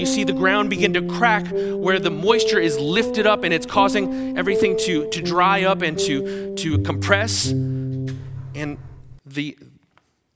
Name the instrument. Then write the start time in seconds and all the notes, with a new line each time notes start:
tuba
0.00 C4
0.76 F3
1.49 G3
2.26 A3
2.97 B3
3.74 C4
4.47 A3
5.21 F3
5.94 G3
6.70 G2
7.43 C3